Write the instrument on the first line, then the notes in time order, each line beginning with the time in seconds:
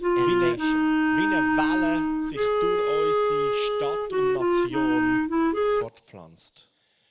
clarinet
0.00 F4
0.56 D#4
2.33 G#4
4.09 F#4
4.38 F4
4.70 D#4
5.28 E4
5.53 G#4